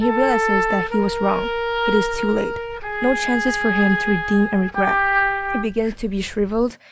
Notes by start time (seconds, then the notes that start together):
0.00 A4
0.90 A#4
2.81 G#4
4.74 G4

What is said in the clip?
he realizes that he was wrong, it is too late. No chances for him to redeem and regret. He begins to be shriveled